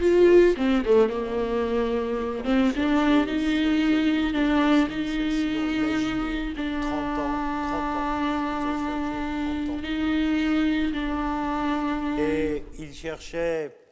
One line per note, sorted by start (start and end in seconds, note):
0.00 0.55 F4
0.56 0.83 C4
0.85 1.09 A3
1.09 2.44 A#3
2.44 2.71 C4
2.75 3.27 D4
3.27 4.33 D#4
4.33 4.87 D4
4.89 6.53 D#4
6.57 9.83 D4
9.83 10.92 D#4
10.92 12.56 D4